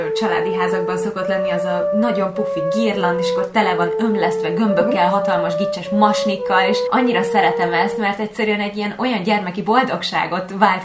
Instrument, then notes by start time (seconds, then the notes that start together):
horn
0.00 A4
1.20 D5
2.33 C#5
2.92 B4
3.53 A4
4.65 D5
5.82 C#5
6.38 B4
6.94 A#4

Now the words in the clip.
családi házakban szokott lenni az a nagyon pufi girland, és akkor tele van ömlesztve gömbökkel, hatalmas gicses masnikkal, és annyira szeretem ezt, mert egyszerűen egy ilyen olyan gyermeki boldogságot vált